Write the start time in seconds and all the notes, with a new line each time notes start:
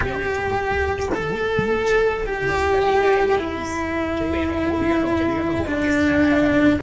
0.00 G4
1.13 A4
2.26 G4
3.38 E4
5.67 D4